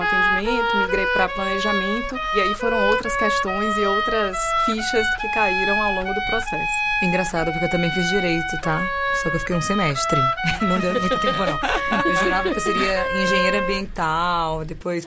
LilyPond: \new Staff \with { instrumentName = "oboe" } { \time 4/4 \tempo 4 = 139 gis'4 ais'4 b'4 cis''4~ | cis''4 dis''4 b'4 cis''4 | dis''2 e''4 fis''4 | gis''2 fis''4 gis''4~ |
gis''4 fis''2. | cis''2 dis''4 e''4 | fis''8 e''8 dis''2 cis''4~ | cis''4 dis''4 c''2 | }